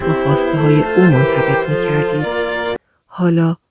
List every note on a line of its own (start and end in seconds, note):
0.00 0.26 C4
0.00 0.83 E4
0.00 0.55 G4
0.00 2.21 C5
0.27 0.54 B3
0.55 1.11 A3
0.55 1.11 A4
0.84 1.11 F4
1.11 1.67 E3
1.11 1.64 G4
1.11 1.66 A#4
1.64 2.22 F3
1.64 2.75 F4
1.64 2.22 A4
2.21 2.76 A#3
2.21 2.76 A#4
2.21 2.76 D5